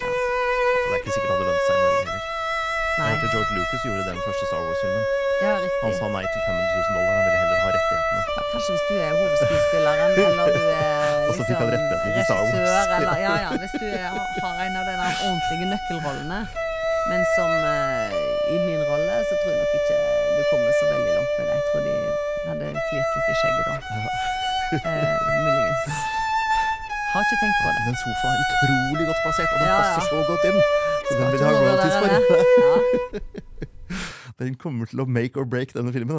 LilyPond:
\new Staff \with { instrumentName = "violin" } { \time 4/4 \tempo 4 = 58 b'4 cis''4 e''2 | cis''2 e''2 | d''2. e''4~ | e''4 fis''2. |
e''4. d''2~ d''8~ | d''2 e''4 fis''4 | e''4 a''4 gis''4 fis''4 | e''4 d''4 cis''4 b'4 | }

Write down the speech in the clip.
det, altså. Ja, det er ikke sikkert det hadde lønt seg i Norge heller. Nei. Jeg hørte George Lucas gjorde det med første Star Wars-filmen. Ja, Han sa nei til 500 000 dollar, han ville heller ha rettighetene. Ja, kanskje hvis du er hovedskuespilleren, eller du er liksom regissør, eller ja, ja, hvis du er, har en av de ordentlige nøkkelrollene, Men som uh, i min rolle, så tror jeg nok ikke du kommer så veldig langt med det. Jeg tror de hadde flirt litt i skjegget da. eh, muligens. Har ikke tenkt på det. Den sofaen er utrolig godt plassert, og den Ja, ja. passer så godt inn! Så Skal den vil jeg ha royalties for. Ja. Den kommer til å make or break denne filmen.